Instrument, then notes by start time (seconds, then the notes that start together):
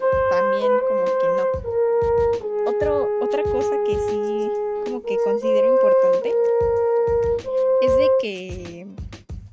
horn
0.00 C5
0.60 B4
0.80 C5
1.64 A#4
2.41 G#4
5.04 A#4
5.41 C5
6.21 A#4
7.44 C5